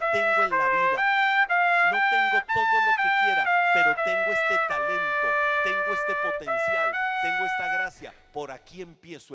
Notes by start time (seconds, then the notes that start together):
0.00 E5
0.50 C5
0.97 G5
1.49 F5
1.93 G5
2.48 A5
2.97 G5
3.45 F5
3.96 E5
4.69 D5
6.46 E5
6.92 F#5